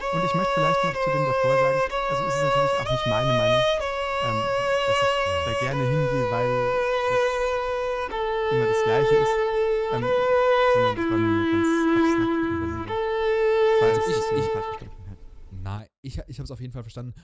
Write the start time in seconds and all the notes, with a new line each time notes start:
0.00 C#5
0.94 C5
1.90 C#5
2.85 D#5
3.80 C#5
5.71 B4
8.11 A4
10.01 B4
10.96 E4
12.87 A4